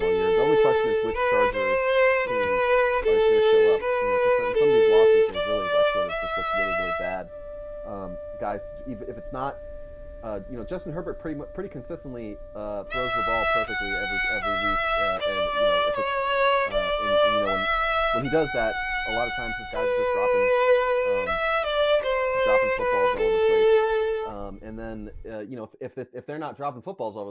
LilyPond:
\new Staff \with { instrumentName = "violin" } { \time 4/4 \tempo 4 = 79 a'4. b'8 c''4 b'4 | a'4 b'4 a'4 d''4 | e''4. d''2~ d''8~ | d''1~ |
d''4 e''4 fis''4 e''4 | d''4 cis''4 d''4 e''4 | fis''2 b'2 | e''8 d''8 c''4 b'8 a'4. | }